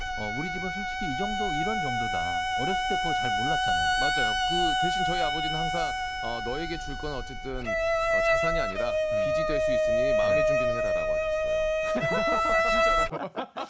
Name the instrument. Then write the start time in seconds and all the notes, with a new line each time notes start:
violin
0.00 F#5
7.65 E5
8.74 D#5
12.00 E5